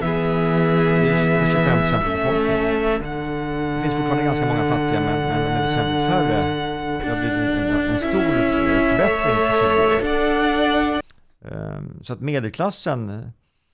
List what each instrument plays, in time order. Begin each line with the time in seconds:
0.00 cello E3, viola B3, violin G#4 E5
2.01 cello A3, viola C#4, violin A4
3.00 cello D3, viola D4, violin F#5
7.02 cello D4
8.00 cello C#4, viola E4, violin E5
8.99 cello A3, viola A4, violin C#5
10.00 cello D4, violin D5 F#5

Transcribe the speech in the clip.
Det var 25 procent av befolkningen. Det finns fortfarande ganska många fattiga, men, men de är väsentligt färre. Det har blivit en, en stor eh, förbättring på 20 år. Ehm, så att medelklassen eh,